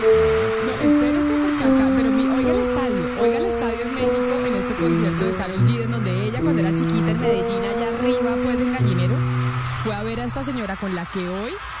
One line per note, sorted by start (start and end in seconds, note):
0.00 0.80 A3
0.80 1.60 D4
1.61 2.41 C4
2.42 3.17 B3
3.17 3.97 A#3
3.99 4.77 B3
4.77 5.17 E3
5.17 5.57 F#3
5.57 6.37 B2
6.38 7.18 E3
7.22 7.99 A#3
7.99 8.78 B3
8.78 9.58 B2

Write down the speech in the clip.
No, espérese porque acá, pero mi, oiga el estadio, oiga el estadio en México en este concierto de Carol G, en donde ella cuando era chiquita en Medellín, allá arriba, pues en Gallinero, fue a ver a esta señora con la que hoy